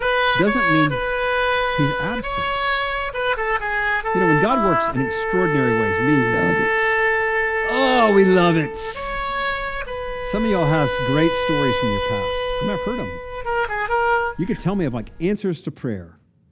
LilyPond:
\new Staff \with { instrumentName = "oboe" } { \time 4/4 \tempo 4 = 134 b'4 cis''4 b'2~ | b'4 cis''2 b'8 a'8 | gis'4 a'4 e'4 a'4~ | a'1~ |
a'1 | cis''2 b'2~ | b'1~ | b'2 ais'8 gis'8 ais'4 | }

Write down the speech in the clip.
doesn't mean he's absent. You know, when God works in extraordinary ways, we love it. Oh, we love it. Some of y'all have great stories from your past. I mean, I've heard them. You could tell me of like answers to prayer.